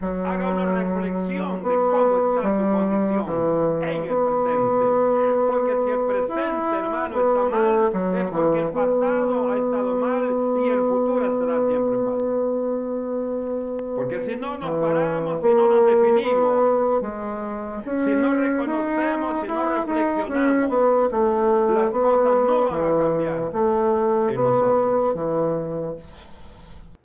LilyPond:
\new Staff \with { instrumentName = "bassoon" } { \time 4/4 \tempo 4 = 74 fis2 b4 g4 | e4 b2~ b8. e'16~ | e'8. b8 a8 fis8 e8 b4~ b16~ | b1~ |
b2 e4 ais4 | b4 gis4 cis'4 dis'4 | e'8 dis'8 cis'8 b8 a4 b4 | e4 a4 b4 e4 | }